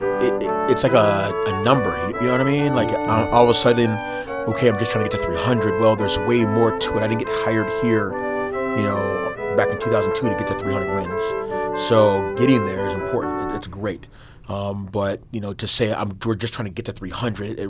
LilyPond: <<
  \new Staff \with { instrumentName = "trumpet" } { \time 4/4 \tempo 4 = 141 g'4 a'4 b'4 cis''4 | d''4 e''4 fis''2~ | fis''4 g''4 fis''8 e''8 d''4 | e''8 d''8 c''4 b'4 a'4 |
b'4 c''2 d''4 | e''4 d''4 e''8 d''8 c''4 | d''4 e''4 c''4 d''8 c''8 | b'4 c''4 b'4 a'4 | }
  \new Staff \with { instrumentName = "horn" } { \time 4/4 d'2 g'4 a'4 | b'4 a'2.~ | a'4 b'4 cis''4 b'4~ | b'4 a'4 gis'4 a'4~ |
a'8 gis'8 a'2 g'4~ | g'4 a'4 b'4 a'4~ | a'8 g'4. a'2 | g'16 a'16 g'4 fis'8 g'4 fis'4 | }
  \new Staff \with { instrumentName = "trombone" } { \time 4/4 b4 a4 e'4. fis'16 g'16 | fis'4 e'4 d'2~ | d'2 cis'4 fis'4 | e'2 d'4 e'4 |
d'4 e'2 d'4 | c'2 b4 e'4 | d'4 c'8 d'8 e'4 d'4~ | d'4 c'4 d'8 e'8 fis'4 | }
  \new Staff \with { instrumentName = "tuba" } { \time 4/4 g4 fis4 e4 a4 | b4 cis'4 d'2 | cis'4 b4 ais4 b8 a8 | gis4 a4 b4 c'4 |
b4 a2 b4 | c'4 fis4 gis4 a4 | b4 c'8 b8 a8 g8 fis4 | g4 a4 b8 cis'8 d'4 | }
>>